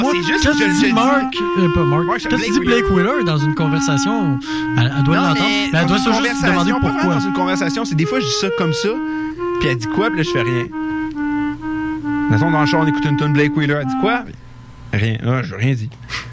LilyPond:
\new Staff \with { instrumentName = "clarinet" } { \time 4/4 \tempo 4 = 135 f'8 dis'8 d'4 c'4 f'4~ | f'4 dis'8 f'8 g'4 f'8 dis'8 | cis'2 dis'4 cis'4~ | cis'4 c'4 cis'2~ |
cis'2 gis'4 ais'4 | dis'4 f'4 dis'4 f'4 | dis'4 d'4 dis'4 d'4~ | d'2. c'4 | }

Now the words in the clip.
moi, c'est juste quand que tu je- dis je Mark, euh, pas Mark, Mark- quand Blake tu dis Blake Wheeler dans une conversation, elle, elle doit l'entendre, mais mais elle doit se juste demander pas vraiment dans une conversation, c'est des fois, je dis ça comme ça, puis elle dit quoi, puis là, je fais rien. Mettons, dans le char, on écoute une tune Blake Wheeler, elle dit quoi? Rien. Ah, j'ai rien dit.